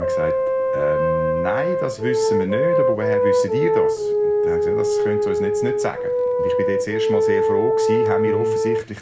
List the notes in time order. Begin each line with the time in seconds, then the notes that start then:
0.00 C5
1.98 A4
2.48 C5
2.98 B4
3.47 A4
3.95 G#4
5.94 B4
6.89 A4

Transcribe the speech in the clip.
wir gesagt, ähm, nein, das wissen wir nicht, aber woher wisst ihr das? Dann haben sie gesagt, das können sie uns jetzt nicht sagen. Und ich bin jetzt erst mal sehr froh gewesen, haben wir mhm. offensichtlich